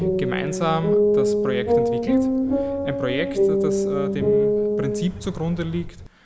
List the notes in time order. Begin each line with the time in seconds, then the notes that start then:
0.00 F#3
0.82 G#3
1.67 A#3
2.07 C4
2.50 C#4
3.34 G3
4.20 G#3